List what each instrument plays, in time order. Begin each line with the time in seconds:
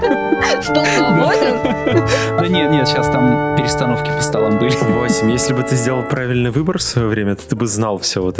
0.00 tuba G3, trombone D4, horn A#4, trumpet G5
0.35 trombone C#4
0.64 tuba D3, trombone D4, horn A4, trumpet F5
0.96 horn G#4
1.26 tuba A3, horn A4, trumpet E5
1.89 tuba A2, trombone C#4
2.49 tuba D3, trombone D4, trumpet F#5
4.33 tuba A3, trombone C#4, trumpet E5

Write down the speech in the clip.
Стол свободен. Да нет, нет, сейчас там перестановки по столам были. 8. Если бы ты сделал правильный выбор в свое время, то ты бы знал все вот